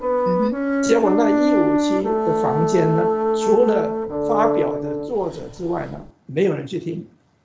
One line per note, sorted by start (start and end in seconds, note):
0.00 0.50 B3
0.50 1.01 C#4
1.01 2.03 D4
2.03 4.06 A3
4.08 5.10 D3